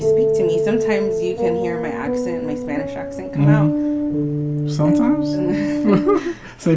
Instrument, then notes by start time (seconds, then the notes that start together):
tuba
0.00 A3
1.37 A#3
2.05 B3
2.73 C#4
3.43 D4
4.10 D3
4.82 D4